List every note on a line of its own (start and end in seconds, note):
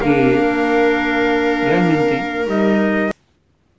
0.00 2.46 A#3
0.00 2.46 D4
0.00 3.11 A#4
0.00 2.48 F5
2.46 3.11 G3
2.46 3.11 D#4
2.46 3.11 D#5